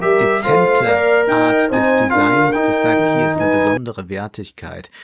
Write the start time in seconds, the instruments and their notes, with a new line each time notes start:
0.00 tuba G3, trombone G4, horn A#4, trumpet E5
0.42 tuba A3, trombone F4, horn C5, trumpet F5
0.84 tuba A#3, trombone A#4, horn D5
1.27 tuba D#4, horn D#5, trumpet G5
1.69 tuba C4, trombone D#4, horn C5, trumpet G#5
2.09 tuba D4, trombone F4, horn A#4, trumpet F5
2.52 trombone D#4, tuba D#4, trumpet G5
2.96 tuba D#3
3.35 tuba D#4, horn B4, trumpet G#5